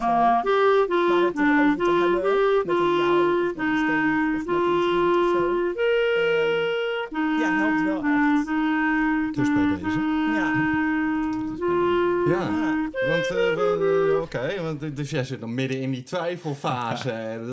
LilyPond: \new Staff \with { instrumentName = "clarinet" } { \time 4/4 \tempo 4 = 135 ais4 g'4 f'4 d'4 | f'4 g'4 f'2 | dis'2 f'2~ | f'4 ais'2. |
dis'2 d'4 dis'4~ | dis'4 d'4 dis'2~ | dis'2 f'2 | dis'4 c''4 ais'8 gis'8 g'4 | }